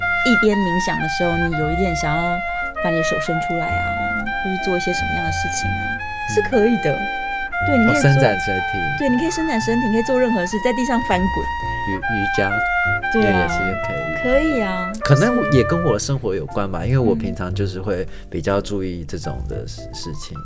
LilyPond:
\new Staff \with { instrumentName = "trumpet" } { \time 4/4 \tempo 4 = 120 f''4 ais''4 g''4 f''4~ | f''4. dis''4 f''4.~ | f''8 g''2.~ g''8 | gis''4 g''2 f''4 |
g''2 a''2~ | a''4 ais''2. | g''4 f''4 g''4 f''8 e''8~ | e''2 d''2 | }